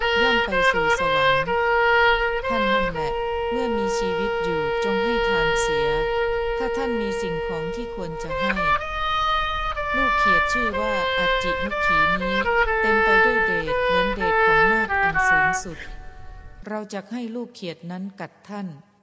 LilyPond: \new Staff \with { instrumentName = "oboe" } { \time 4/4 \tempo 4 = 123 ais'4 c''8 ais'8 c''4 ais'4~ | ais'4 c''4 ais'2~ | ais'1~ | ais'1~ |
ais'4 c''8 d''8 dis''2 | d''2 c''2 | d''4 c''8 ais'8 a'2 | b'4 a'4. g'8 fis'4 | }